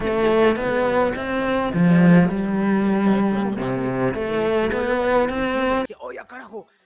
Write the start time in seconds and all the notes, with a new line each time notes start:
0.00 A3
0.56 B3
1.15 C4
1.73 F3
2.29 G3
3.57 C3
4.14 A3
4.72 B3
5.29 C4